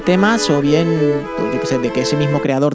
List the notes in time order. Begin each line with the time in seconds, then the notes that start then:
0.00 B3 D4 G#4 B4
0.62 C4 E4 A4
0.94 D4
1.21 E4 G#4 B4
1.85 A3 A4 C5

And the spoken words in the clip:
temas, o bien, pues yo que sé, de que ese mismo creador